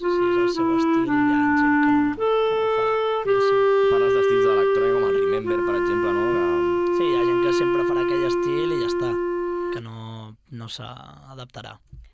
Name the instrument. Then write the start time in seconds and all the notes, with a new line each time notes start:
clarinet
0.00 F4
0.54 E4
1.06 D4
2.17 A4
3.25 G4
5.43 F4